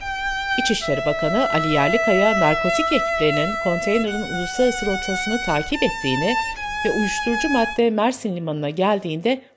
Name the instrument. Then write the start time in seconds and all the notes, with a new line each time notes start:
violin
0.00 G5
0.80 E5
4.06 F#5
5.73 A5
6.55 G#5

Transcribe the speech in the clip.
İçişleri Bakanı Ali Yerlikaya, narkotik ekiplerinin konteynerin uluslararası rotasını takip ettiğini ve uyuşturucu madde Mersin Limanı'na geldiğinde